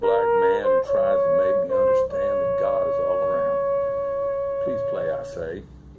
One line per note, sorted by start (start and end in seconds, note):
0.01 0.62 A#4
0.62 0.83 C5
0.85 1.68 C#5
1.68 2.09 C5
2.09 5.49 C#5